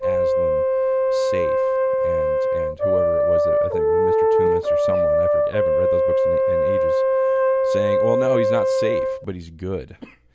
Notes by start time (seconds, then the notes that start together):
0.00 C5
2.79 D5
3.70 A4
4.63 D5
5.52 C5